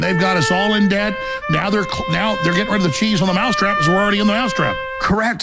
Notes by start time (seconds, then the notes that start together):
0.00 A4
0.97 C5
1.41 D5
1.63 C5
3.26 D5
4.16 C5